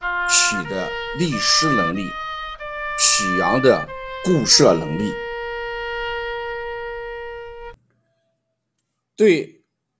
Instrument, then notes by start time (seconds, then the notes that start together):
oboe
0.01 F4
0.63 A#4
1.31 D5
1.94 D#5
2.58 D5
3.87 C5
4.50 A#4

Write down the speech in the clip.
脾的利湿能力，脾阳的固摄能力。对